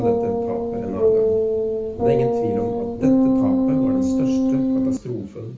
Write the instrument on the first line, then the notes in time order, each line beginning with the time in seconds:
tuba
0.00 A#3
0.97 A3
1.99 A#3
3.01 C4